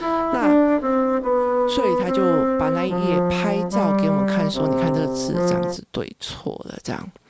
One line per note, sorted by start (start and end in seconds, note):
0.00 0.40 E4
0.40 0.81 D4
0.81 1.22 C4
1.22 2.04 B3
2.06 2.88 C4
2.88 3.70 F3
3.70 4.52 G3
4.52 5.32 C3
5.32 5.73 F3